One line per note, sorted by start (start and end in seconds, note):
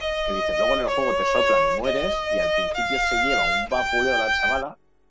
0.00 0.87 D#5
0.87 1.80 C#5
1.83 2.74 D#5
2.74 3.66 F5
3.70 4.63 G5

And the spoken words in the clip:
Que dice, luego en el juego te soplan y mueres, y al principio se lleva un vapuleo la chavala,